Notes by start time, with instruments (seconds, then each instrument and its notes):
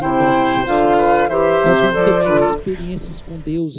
0.00 bassoon C3, clarinet E4, oboe C5, flute G5
0.65 bassoon D3, clarinet F4, flute F5
0.97 oboe B4
1.28 bassoon E3, clarinet G4, oboe C5, flute E5
1.61 bassoon C3
1.91 bassoon F3, clarinet A4, flute D5
2.21 bassoon D3, clarinet F4, oboe B4
2.40 oboe A4